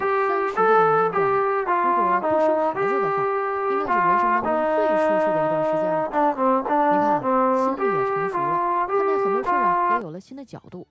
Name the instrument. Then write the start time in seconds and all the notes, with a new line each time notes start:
trombone
0.00 G4
0.56 A4
1.12 G4
1.67 F4
2.22 D#4
2.75 G4
3.87 F4
4.44 D#4
6.11 D4
6.36 C4
6.68 D4
7.21 C4
7.78 G4
8.32 F4
8.88 G4
9.45 F4